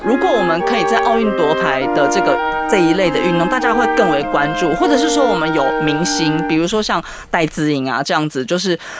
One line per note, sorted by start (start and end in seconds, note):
0.00 0.31 C#4
0.00 0.60 F4
0.00 0.58 G#4
0.00 0.60 G#5
0.31 0.58 C4
0.58 1.18 A#3
0.58 1.79 G4
0.58 1.18 C#5
0.58 1.20 G5
1.21 1.79 C4
1.21 1.80 C5
1.21 1.80 D#5
1.79 2.39 D4
1.79 2.39 F4
1.79 2.99 A#4
1.79 2.37 F5
2.37 2.99 D#4
2.37 4.78 D#4
2.37 2.97 G5
2.99 3.59 C4
2.99 3.59 C5
2.99 3.60 G#5
3.59 4.18 A#3
3.59 4.21 G4
3.59 4.19 G5
4.18 4.78 G#3
4.18 4.79 C5
4.18 5.39 F5
4.78 5.40 A#3
4.78 5.38 D4
4.78 6.59 A#4
5.40 6.59 D#3
5.40 5.99 D#4
5.40 6.61 G5
5.99 6.58 D4